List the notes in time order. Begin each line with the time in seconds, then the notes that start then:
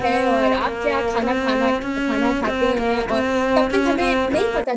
0.00 C4
0.61 A#3
1.21 C4
1.82 C#4
2.46 C4
2.78 A#3
3.09 C4
3.70 C#4
3.98 C4
4.34 A#3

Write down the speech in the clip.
ہے اور آپ کیا کھانا کھانا کھانا کھاتے ہیں اور تب تک ہمیں نہیں پتہ